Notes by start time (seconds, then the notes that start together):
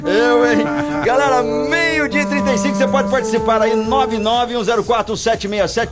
0.00 D4
1.06 D3
2.10 G3
3.17 A3